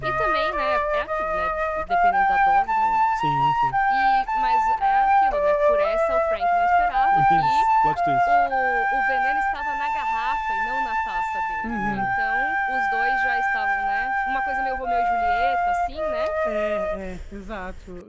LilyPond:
\new Staff \with { instrumentName = "flute" } { \time 4/4 \tempo 4 = 113 dis''4 d''4 dis''4. f''8 | g''4 a''4 ais''4 g''4 | a''4 g''4 d''4 e''4 | f''4 g''4 a''4 f''4 |
g''2 a''2~ | a''2 gis''8 g''4.~ | g''1 | f''2 dis''2 | }